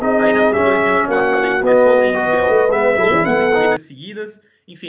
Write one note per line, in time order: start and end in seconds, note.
0.00 0.54 C4
0.00 0.53 D#4
0.00 1.07 G#4
0.00 0.53 D#5
0.53 1.61 C#4
0.53 1.08 C#4
0.53 1.07 E5
1.07 1.61 A#3
1.07 2.15 F#4
1.07 1.64 F#5
1.61 2.43 B3
1.61 2.13 B3
1.61 2.71 D#5
2.13 2.67 F#4
2.13 2.97 B4
2.48 2.69 A3
2.69 2.96 G#3
2.69 2.96 B3
2.69 3.25 E5
2.96 3.09 F#3
2.96 3.50 E4
2.96 3.10 A4
3.10 3.24 E3
3.10 3.24 G#4
3.25 3.77 B3
3.25 3.77 A4
3.25 3.77 F#5
3.54 3.77 D#4